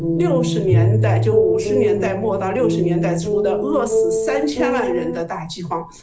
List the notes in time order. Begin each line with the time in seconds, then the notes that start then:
0.00 E3
0.69 A2
1.29 A3
1.64 G#3
1.97 F#3
2.59 E3
3.23 G#3
3.88 A3
4.56 B3